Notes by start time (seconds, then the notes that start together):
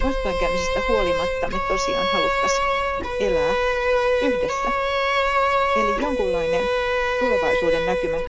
0.00 C5
1.51 C#5
3.03 B4
4.48 C#5
6.01 B4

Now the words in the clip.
vastoinkäymisistä huolimatta me tosiaan haluttaisiin elää yhdessä. Eli jonkunlainen tulevaisuuden näkymä